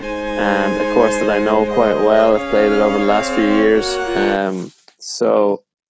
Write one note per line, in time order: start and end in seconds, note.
0.00 2.35 G#3
0.00 1.69 D#4
0.00 2.35 C5
0.00 1.68 G#5
1.68 3.71 G#4
1.68 2.33 D#5
2.33 3.03 C#4
2.33 4.36 C#5
2.33 3.68 F5
3.05 3.69 C4
3.69 4.36 A#3
3.69 4.06 F#4
3.69 4.36 F#5
4.06 4.36 F4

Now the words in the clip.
and a course that I know quite well. I've played it over the last few years, um, so